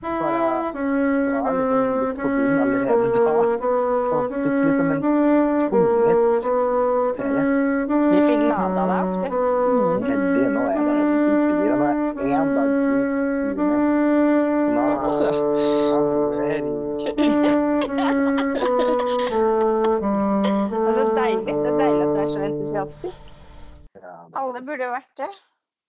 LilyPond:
\new Staff \with { instrumentName = "bassoon" } { \time 4/4 \tempo 4 = 84 e'4 cis'4 c'4 cis'4 | ais4 b4 cis'4 d'4 | ais4 b4 cis'4 d'4 | fis4 b4 cis'4 d'4~ |
d'4 cis'2 d'4~ | d'4 d2. | d'4 cis'4 b4 a4 | g4 a4 d2 | }